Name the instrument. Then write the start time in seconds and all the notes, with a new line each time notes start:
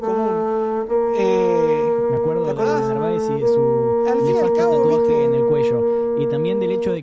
bassoon
0.00 A3
0.88 A#3
2.55 A3
3.39 A#3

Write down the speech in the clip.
común. Eh, Me acuerdo ¿Te de, Narváez y de su Al nefasto cabo, tatuaje ¿viste? en el cuello. Y también del hecho de